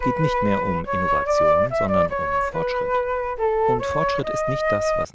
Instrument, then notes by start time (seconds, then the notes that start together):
flute
0.00 B4
0.85 C#5
1.26 D5
1.70 E5
1.87 D5
2.09 C#5
2.52 B4
3.38 A4
3.79 C#5
4.22 D#5